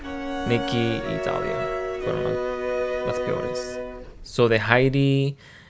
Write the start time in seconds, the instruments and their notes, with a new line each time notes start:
0.00 cello A#3, viola C#4, violin C#5 F#5
1.00 viola F#4, violin E5
2.00 cello B3, violin B4 D#5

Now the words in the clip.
Nikki y Dahlia fueron las, las peores. So de Heidi,